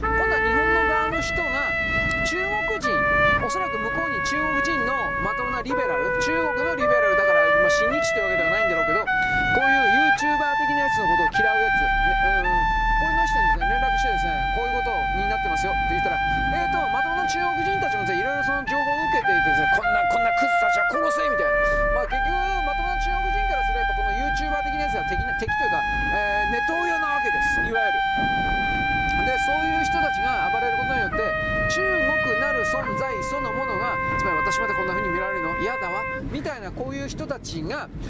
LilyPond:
\new Staff \with { instrumentName = "trumpet" } { \time 4/4 \tempo 4 = 53 a'4 e''4. d''8 cis''4~ | cis''4 b'4 d''4 e''4 | fis''8 g''8 a''4 g''4 a''4 | g''1~ |
g''8 a''8 g''8 f''4 d''4 g''8~ | g''2~ g''8 gis''4.~ | gis''8 g''2. dis''8~ | dis''4 c''2. | }